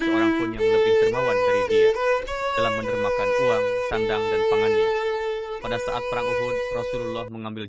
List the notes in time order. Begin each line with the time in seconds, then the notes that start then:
0.00 E4
0.58 A4
1.12 B4
1.68 A4
1.94 B4
2.27 C#5
2.82 B4
3.92 A4
5.61 B4